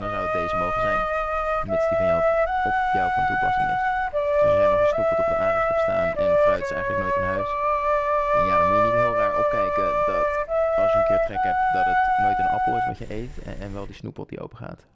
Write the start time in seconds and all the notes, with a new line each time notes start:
0.00 D#5
1.68 E5
2.45 F#5
4.12 D5
4.91 E5
6.15 D5
6.59 C#5
7.37 D5
10.47 E5
11.32 F#5